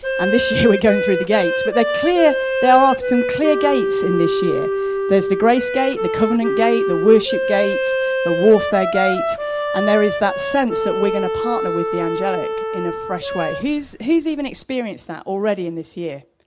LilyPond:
\new Staff \with { instrumentName = "clarinet" } { \time 4/4 \tempo 4 = 141 c''2 b'4 c''4 | d''4 c''2 b'4 | g'1~ | g'4 b'4 a'4 g'4~ |
g'4 c''2. | d''8 e''8 f''8 e''8 d''2 | cis''4 a'2.~ | a'2. cis''4 | }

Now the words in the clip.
And this year we're going through the gates. But they're clear, there are some clear gates in this year. There's the grace gate, the covenant gate, the worship gate, the warfare gate. And there is that sense that we're going to partner with the angelic in a fresh way. Who's, who's even experienced that already in this year?